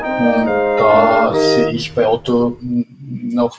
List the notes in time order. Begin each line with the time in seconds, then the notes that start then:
0.00 C4 D#4 D#5 G5
0.23 A#3 D5
0.45 G#3 C5 F5
0.88 A#3 D4 A#4
1.08 G#4
1.29 D#3 A#3 G4 D#5